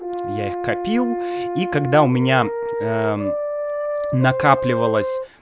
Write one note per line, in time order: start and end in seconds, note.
0.00 2.11 F4
2.11 3.16 A#4
3.17 4.20 D5
4.20 5.25 C5